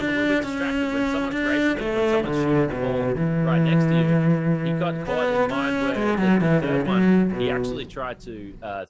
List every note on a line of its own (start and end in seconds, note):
0.00 0.43 D4
0.43 1.31 C#4
1.31 1.77 D4
1.79 2.24 A3
2.24 2.69 D3
2.71 3.15 B2
3.15 5.05 E3
5.05 5.50 B3
5.50 5.95 C#4
5.95 6.17 G#3
6.18 6.40 F#3
6.41 6.63 E3
6.63 6.85 C#3
6.86 7.31 F#3
7.32 7.77 B2